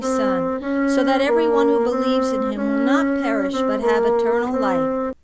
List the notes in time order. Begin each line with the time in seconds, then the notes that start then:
0.00 C4
0.60 C#4
1.26 A#3
1.90 C4
2.55 C#4
3.52 C4
3.81 A#3
4.51 C4